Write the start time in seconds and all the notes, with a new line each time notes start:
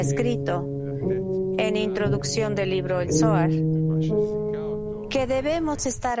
0.00 C#3
1.03 F#3
2.05 C#3
3.10 D#3
4.09 G#3